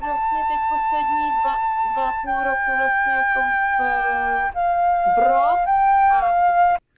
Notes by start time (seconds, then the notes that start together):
0.00 A5
2.25 G5
4.54 F5
5.66 G5
6.21 F5